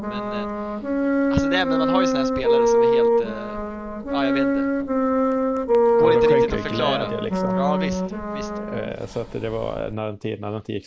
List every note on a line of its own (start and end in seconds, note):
0.00 0.81 G#3
0.81 1.62 C#4
1.62 2.43 C4
2.43 3.22 A#3
3.22 4.03 G#3
4.03 4.84 C#4
4.86 5.66 C4
5.66 6.48 A#3
6.48 7.29 G#3
7.29 8.10 F#3
8.10 8.91 G#3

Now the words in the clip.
Men eh, Alltså det men man har ju såna här spelare som är helt eh, Ja jag vet inte. Går Ja, inte riktigt att förklara. Glädje, liksom. Ja visst, visst Eh, Så att det var när en tid när det inte gick